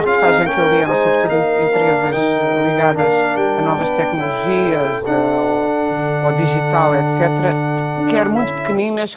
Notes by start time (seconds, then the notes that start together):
0.00 C#4 F4 G#4 F5
0.22 C4 D#4
0.45 A#3 C#4 A#4 G5
0.85 G#3 D#4 C5 G#5
1.29 A#3 A#4 F5
1.72 D4
2.12 D#3 D#4 G5
2.93 A#3 D4 F5
3.35 G3 G5
3.77 B3 B4
4.16 C#4 E4 A4
5.05 D4 F#5
5.89 D3
7.97 D4
8.35 C#4 E4 E5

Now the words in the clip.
reportagem que eu li eram sobretudo em- empresas eh, ligadas a novas tecnologias, eh, ao, ao digital, etc., quer muito pequeninas,